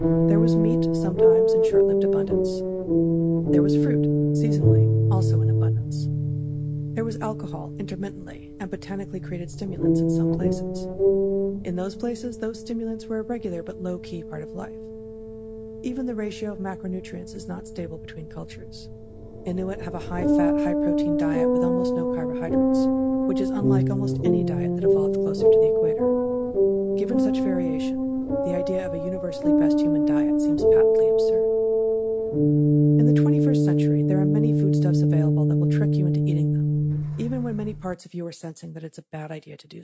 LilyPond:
\new Staff \with { instrumentName = "tuba" } { \time 4/4 \tempo 4 = 52 e4 a8 g8 fis8 e8 d4 | a,4 d2.~ | d8 e8 fis8 g8 a2~ | a1~ |
a4. d'4 b4 c'8~ | c'8 c8 f8 g8 a8 b8 g8 c'8~ | c'8 cis'4 d'4 a4. | d1 | }